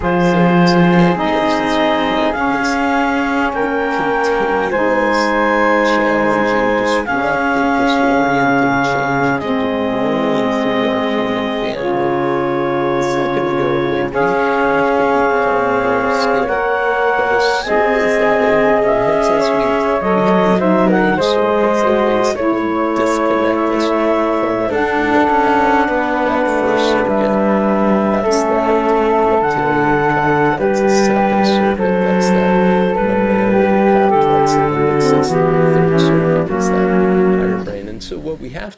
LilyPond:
<<
  \new Staff \with { instrumentName = "clarinet" } { \time 4/4 \tempo 4 = 51 c''4 dis''4 f''4 g''4 | gis''2 f''2 | dis''2 cis''2 | f''2 fis''4 gis''4 |
e''4 dis''8 e''16 fis''16 dis''4 cis''4 | e''4 fis''2 e''4~ | e''4 fis''4 b'4 c''4 | b'4 a'4 g'4 fis'4 | }
  \new Staff \with { instrumentName = "flute" } { \time 4/4 gis'2. ais'4 | c''2 gis'2~ | gis'1 | cis''2. dis''4~ |
dis''8 cis''4 c''16 ais'16 c''4 cis''4~ | cis''4 a'4 b'2 | a'2 g'4 a'4~ | a'8 g'4 fis'4 e'16 d'16 cis'4 | }
  \new Staff \with { instrumentName = "saxophone" } { \time 4/4 f'4 dis'4 cis'2 | dis'2 cis'2 | c'2 f'2 | gis'2 ais'4 gis'4~ |
gis'4 a'8 dis'8 gis'8 fis'8 e'4~ | e'4 d'2. | cis'4 d'2.~ | d'4.~ d'16 c'16 b8 cis'16 b16 ais4 | }
  \new Staff \with { instrumentName = "cello" } { \time 4/4 f4 c'4 cis'4 ais4 | gis2 cis'4 cis4 | gis2 cis2 | cis'4 c'4 ais4 c'4 |
cis'4 fis4 gis4 a4~ | a4 d'8 cis'8 b8 a8 g4 | a4 d4 g4 fis4 | g4 d4 e4 fis4 | }
>>